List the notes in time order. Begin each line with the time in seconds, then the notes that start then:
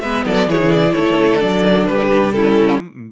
0.00 G#3 B3 B4 E5
0.25 F#3 A4 D5
0.47 E3 E4 G#4 C#5
0.72 D5
0.92 A3 A4 C#5
1.39 F#3 D4 D5
1.86 G3 G4 B4
2.31 E4 A4
2.37 C#4